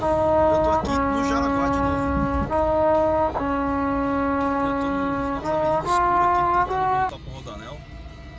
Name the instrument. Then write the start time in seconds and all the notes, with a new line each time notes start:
trombone
0.00 D#4
0.84 C#4
2.49 D#4
3.38 C#4
5.42 D#4
5.84 F4
6.68 F#4